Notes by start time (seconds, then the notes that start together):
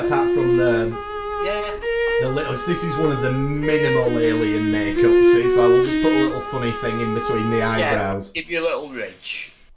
0.01 F4
0.91 G#4
1.82 A#4
2.26 G#4
3.62 A#4
4.06 D#4
4.95 F4
5.40 F#4
5.85 D#4
6.29 G#4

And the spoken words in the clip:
Apart from the um, Yeah, The little, this is one of the minimal alien makeups. It's like we'll just put a little funny thing in between the yeah. eyebrows, Give you a little ridge.